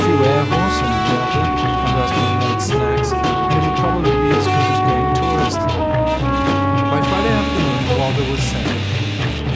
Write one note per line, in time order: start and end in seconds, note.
0.00 0.44 G#4
0.50 2.69 F#4
2.69 3.10 G#4
3.10 3.98 F#4
4.02 4.45 G#4
4.45 5.51 F#4
5.51 5.73 E4
5.77 6.20 D#4
6.20 7.85 C#4
7.86 7.98 B3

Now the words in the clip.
few air horse and water, and husband night snacks, and it would probably be as good as going tourist. By Friday afternoon, Waldo was set. He